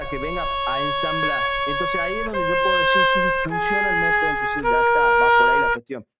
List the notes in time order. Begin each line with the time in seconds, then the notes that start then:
0.00 C#5
2.32 C5
3.50 G#4
4.63 A#4